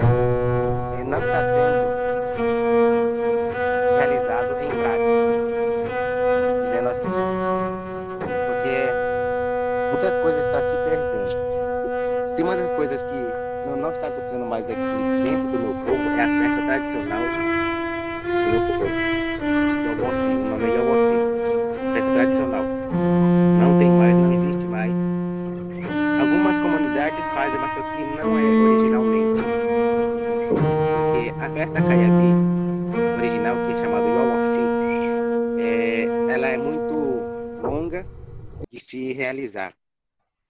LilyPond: \new Staff \with { instrumentName = "double bass" } { \time 4/4 \tempo 4 = 51 b,4 b4 ais4 b4 | ais4 b4 fis4 b4~ | b1~ | b8 c'4 d'4 e'4 f'8 |
e'8 d'8 c'8 ais4 c'4 f8~ | f2 d'4 dis'4 | a4 ais4 dis4 f4 | ais1 | }